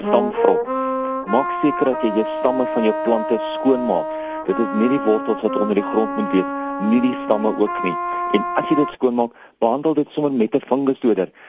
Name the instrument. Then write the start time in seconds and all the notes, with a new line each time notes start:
trombone
0.02 G#3
0.33 A#3
0.64 C4
1.26 F4
1.92 D#4
4.47 C#4
5.43 C4
5.74 C#4
7.65 F4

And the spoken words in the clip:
stamvrot. Maak seker dat jy jou stamme van jou plante skoon maak. Dit is nie die wortels wat onder die grond moet wees, nie die stamme ook nie. En as jy dit skoonmaak, behandel dit sommer met 'n fungusdoder.